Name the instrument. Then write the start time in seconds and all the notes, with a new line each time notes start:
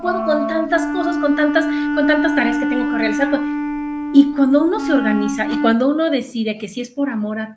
clarinet
0.00 A3
0.69 D4
4.73 C#4
5.40 D4